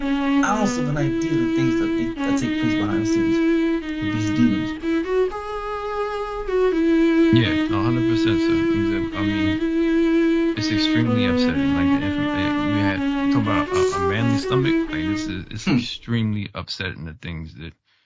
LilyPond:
\new Staff \with { instrumentName = "viola" } { \time 4/4 \tempo 4 = 125 cis'4 b4 e'2~ | e'8 cis'8 dis'4 e'2 | dis'2 e'8 fis'8 gis'4~ | gis'4. fis'8 e'4. dis'8 |
e'2. dis'4 | e'2 dis'4 b4 | cis'4 d'2 cis'4 | d'8 fis'8 g'8 cis'8 fis'8 e'8 dis'4 | }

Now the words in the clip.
ounce of an idea of the things that they that take place behind the scenes with these demons. Yeah, a hundred percent, sir. I mean, it's extremely upsetting. Like the infant, you had talking about a, a manly stomach. Like this is it's extremely upsetting the things that